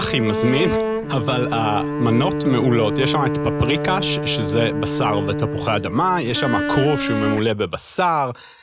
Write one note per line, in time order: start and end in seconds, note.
0.00 1.03 A3
1.03 6.29 D3
6.34 6.85 D4
6.85 7.38 C#4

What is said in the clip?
הכי מזמין. אבל המנות מעולות, יש שם את פפריקש, שזה בשר ותפוחי אדמה, יש שם כרוב שהוא ממולא בבשר,